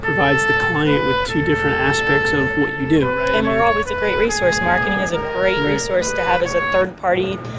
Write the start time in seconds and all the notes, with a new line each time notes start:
0.02 A4
0.85 B4
1.28 A4
3.00 B4
3.43 C#5
3.86 B4
4.28 G#4
5.12 A#4
6.00 B4
6.44 C#5